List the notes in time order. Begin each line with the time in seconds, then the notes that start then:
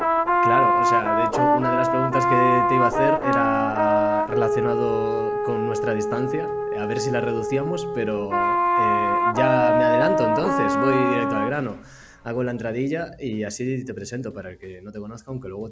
0.00 E4
0.27 F4
1.04 E4
1.37 D4
1.61 E4
2.12 F4
2.93 D#4
3.21 C#4
3.75 D#4
4.28 G#4
8.30 F4
9.35 D#4
10.45 C#4